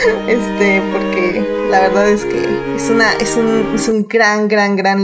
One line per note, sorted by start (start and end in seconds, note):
0.00 1.32 G3
0.00 2.17 D#4
0.00 1.32 A#4
0.00 0.88 D#5
0.89 1.32 C#5
1.32 2.18 G#3
1.32 3.05 G#4
1.32 2.17 B4
2.17 3.05 C#3
2.17 2.63 F4
2.17 3.91 A#4
2.63 3.07 C#4
3.05 3.91 D#3
3.05 3.46 D#4
3.05 3.91 G4
3.46 3.90 C#4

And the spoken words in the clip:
este, porque la verdad es que es una, es un, es un gran, gran, gran